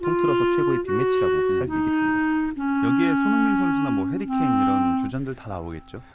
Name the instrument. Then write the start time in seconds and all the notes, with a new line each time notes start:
clarinet
0.00 F4
0.84 F#4
1.66 D#4
2.55 C#4
4.25 C4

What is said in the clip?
통틀어서 최고의 빅매치라고 음. 할수 있겠습니다. 여기에 손흥민 선수나 뭐 해리케인 이런 주전들 다 나오겠죠?